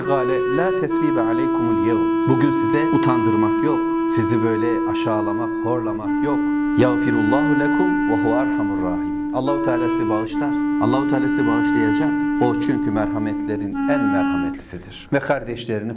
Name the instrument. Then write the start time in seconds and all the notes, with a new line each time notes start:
clarinet
0.00 F#4
0.86 E4
6.01 D4
9.43 E4
10.29 D4
13.70 C#4